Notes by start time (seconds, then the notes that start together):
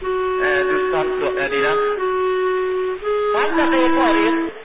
0.01 F#4
1.47 G#4
1.97 F#4
3.01 G#4
3.50 E4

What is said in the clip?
دوستان دیدن. فلسفه تاریخ